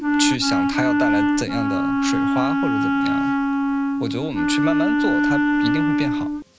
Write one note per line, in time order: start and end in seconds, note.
0.00 0.36 D4
0.38 0.72 C#4
0.72 1.44 D4
1.46 4.31 C#4
4.32 6.42 D4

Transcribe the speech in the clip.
去想它要带来怎样的水花或者怎么样。我觉得我们去慢慢做，它一定会变好，